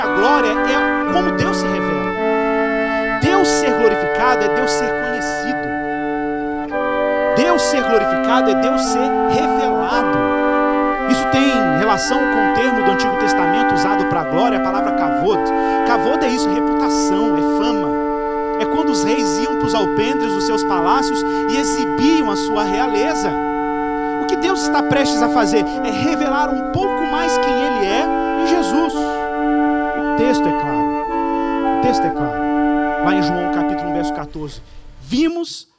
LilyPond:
<<
  \new Staff \with { instrumentName = "flute" } { \time 4/4 \tempo 4 = 56 d''2 e''4 fis''4~ | fis''2~ fis''16 d''4 e''8.~ | e''16 fis''4 d''4 e''4 g''8.~ | g''4~ g''16 e''8 f''8 g''4 f''8.~ |
f''1~ | f''4 fis''2.~ | fis''4 g''2 fis''4 | a''4. g''8 fis''2 | }
  \new Staff \with { instrumentName = "oboe" } { \time 4/4 fis'8 g'8 a'2.~ | a'2~ a'16 g'4.~ g'16~ | g'16 a'4 g'2~ g'8.~ | g'2~ g'16 a'4.~ a'16~ |
a'1~ | a'1~ | a'4 b'4 a'2~ | a'1 | }
  \new Staff \with { instrumentName = "clarinet" } { \time 4/4 d'2 cis'4 d'4~ | d'2.~ d'16 c'8.~ | c'4~ c'16 d'4 c'4 d'8 c'16~ | c'16 d'4 c'8 d'8 e'4 d'8.~ |
d'1~ | d'1~ | d'2 e'4 d'4~ | d'4 e'4 d'2 | }
  \new Staff \with { instrumentName = "bassoon" } { \time 4/4 b4 fis4 a4 d4~ | d2~ d16 b4 c'8.~ | c'16 a4 b4 c'4 b8.~ | b4~ b16 c'4 cis'4 d'8.~ |
d'2~ d'16 d4.~ d16~ | d2. d'4 | c'4 b4 cis'4 d'4~ | d'4 cis'4 d'2 | }
>>